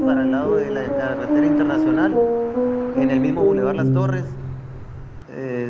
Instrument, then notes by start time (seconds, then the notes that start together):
tuba
0.00 C4
0.43 G#3
0.86 C#4
1.27 D4
1.67 D#4
2.12 A#3
2.54 B3
2.94 C4
3.38 G3
3.77 C3